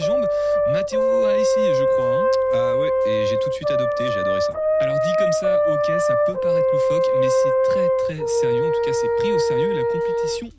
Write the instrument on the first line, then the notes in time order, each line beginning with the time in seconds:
horn
0.00 D5
0.90 C5
3.62 D5
4.54 D#5
5.43 D5
6.34 C5
8.18 A#4